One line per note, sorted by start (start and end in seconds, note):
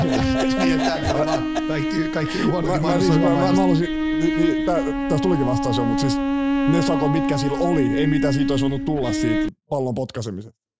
0.00 0.94 C4
0.94 2.84 D#4
2.86 3.81 C#4
3.81 4.74 D#4
4.74 9.02 C#4
9.02 9.48 D#4